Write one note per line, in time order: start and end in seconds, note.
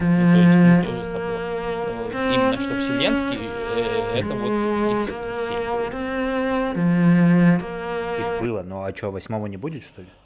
0.00 0.85 F3
0.85 2.12 A#3
2.12 2.55 C4
2.55 3.36 C#4
3.36 4.20 A#3
4.22 5.07 G#3
5.09 5.92 A#3
5.92 6.75 C4
6.75 7.59 F3
7.60 8.44 A#3